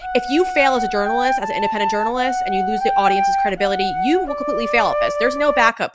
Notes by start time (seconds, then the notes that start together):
0.00 F#5
1.04 G5
1.40 A5
2.12 F#5
2.80 G5
3.56 F#5
4.26 D5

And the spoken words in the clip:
if you fail as a journalist, as an independent journalist, and you lose the audience's credibility, you will completely fail at this. There's no backup